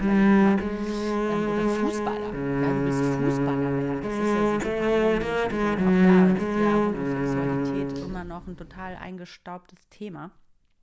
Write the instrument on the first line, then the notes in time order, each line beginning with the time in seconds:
cello
0.00 G3
0.60 G#3
2.33 C#3
4.02 G#3
4.63 A3
5.21 A#3
5.51 G#3
5.77 F#3
6.38 G#3
6.93 C#3